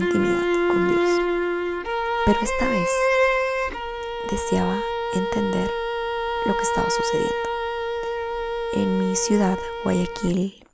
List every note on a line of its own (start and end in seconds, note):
0.00 1.84 F4
1.84 2.46 A#4
2.46 3.71 C5
3.73 10.29 A#4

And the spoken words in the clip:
intimidad con Dios. Pero esta vez deseaba entender lo que estaba sucediendo. En mi ciudad, Guayaquil,